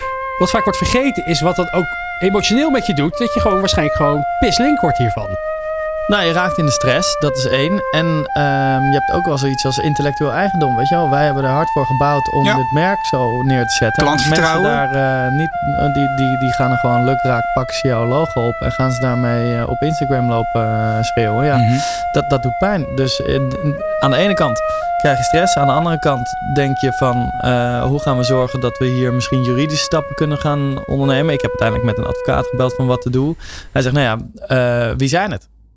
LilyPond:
\new Staff \with { instrumentName = "flute" } { \time 4/4 \tempo 4 = 58 c''4 f''2 d''8 dis''8 | f''4 dis''4 d''4 c''4 | g''4 gis''4 g''4 a''4~ | a''4 g''2 f''4~ |
f''4 e''2 f''4~ | f''2 cis''4 dis''4 | f''4 fis''2 dis''8 cis''8~ | cis''2 b'2 | }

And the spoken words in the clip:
Wat vaak wordt vergeten is wat dat ook emotioneel met je doet. Dat je gewoon waarschijnlijk gewoon pislink wordt hiervan. Nou, je raakt in de stress, dat is één. En ehm, je hebt ook wel zoiets als intellectueel eigendom. Weet je wel, wij hebben er hard voor gebouwd om Ja. dit merk zo neer te zetten. Klantvertrouwen. Mensen daar, eh, niet, eh, die, die, die gaan er gewoon lukraak, pakken ze jouw logo op en gaan ze daarmee eh, op Instagram lopen schreeuwen. Ja, Mhm. dat, dat doet pijn. Dus aan de ene kant krijg je stress. Aan de andere kant denk je van hoe gaan we zorgen dat we hier misschien juridische stappen kunnen gaan ondernemen. Ik heb uiteindelijk met een advocaat gebeld van wat te doen. Hij zegt, nou ja, wie zijn het?